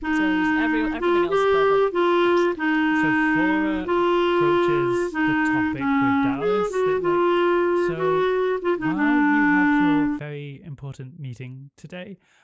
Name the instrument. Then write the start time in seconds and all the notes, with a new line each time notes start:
clarinet
0.02 D#4
0.98 F4
1.28 G4
1.91 F4
2.56 D#4
3.84 F4
5.11 D#4
5.75 C#4
6.38 G#4
6.70 F#4
7.00 F4
7.95 F#4
8.61 F4
8.78 D#4
8.94 D4